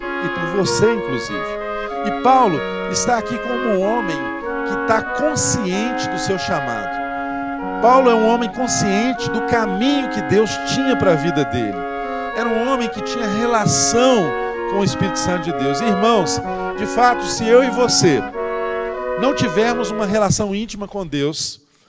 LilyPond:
<<
  \new Staff \with { instrumentName = "flute" } { \time 4/4 \tempo 4 = 95 cis''2 dis''4 f''8 dis''8~ | dis''2 cis''2 | dis''8 cis''8 fis''4 f''2 | fis''4. f''4 fis''4.~ |
fis''8 f''2. fis''8~ | fis''8 gis''4 f''4 fis''8 ais''8 gis''8~ | gis''8 f''4 fis''4 gis''4 fis''8~ | fis''4 e''4 dis''4 cis''8 dis''16 e''16 | }
  \new Staff \with { instrumentName = "oboe" } { \time 4/4 gis'4 ais'8 cis''4 c''8 cis''4~ | cis''4 c''4 gis'4 fis'4~ | fis'4 gis'2. | ais'4. gis'4 fis'4 gis'8~ |
gis'2~ gis'8 cis''4.~ | cis''8 dis''4 cis''2 dis''8~ | dis''8 cis''4. b'16 ais'16 b'4 ais'8~ | ais'8 b'8 cis''4 b'2 | }
  \new Staff \with { instrumentName = "clarinet" } { \time 4/4 f'2 gis'2 | ais'4 gis'8 fis'8 e'4 cis'4 | b8 cis'8 dis'4 cis'2~ | cis'4. c'4 cis'4 dis'8~ |
dis'8 cis'2 gis'4 ais'8~ | ais'8 gis'2 fis'8 f'8 dis'8~ | dis'8 gis'4 cis'8 fis'4 f'8 cis'8~ | cis'4 fis'2 gis'4 | }
  \new Staff \with { instrumentName = "bassoon" } { \time 4/4 cis'8 c'8 ais4 gis4 cis'4 | fis4 gis4 cis4 ais4 | b4 c'4 cis'4 cis4 | fis4. gis4 ais4 c'8~ |
c'8 cis'2~ cis'8 c'8 ais8~ | ais8 c'4 cis'4 ais4 c'8~ | c'8 cis'8 b8 ais8 fis8 cis'8 cis8 fis8~ | fis8 gis8 ais4 b4 e4 | }
>>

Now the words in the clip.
e por você, inclusive. E Paulo está aqui como um homem que está consciente do seu chamado. Paulo é um homem consciente do caminho que Deus tinha para a vida dele. Era um homem que tinha relação com o Espírito Santo de Deus. Irmãos, de fato, se eu e você não tivermos uma relação íntima com Deus,